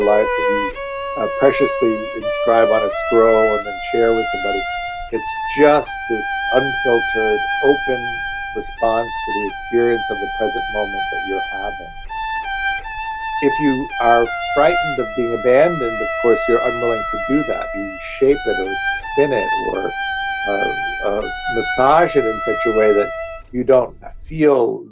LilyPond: \new Staff \with { instrumentName = "violin" } { \time 4/4 \tempo 4 = 82 b'4 cis''2 d''4 | e''4 f''2 a''4 | g''1 | a''4 g''2.~ |
g''8 a''8 g''8 a''4. g''8 f''8~ | f''8 e''2.~ e''8~ | e''4 fis''8 g''8 a''4 g''4~ | g''4 fis''4 e''2 | }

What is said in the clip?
life that you uh, preciously inscribe on a scroll and then share with somebody. It's just this unfiltered, open response to the experience of the present moment that you're having. If you are frightened of being abandoned, of course, you're unwilling to do that. You shape it or spin it or uh, uh, massage it in such a way that you don't feel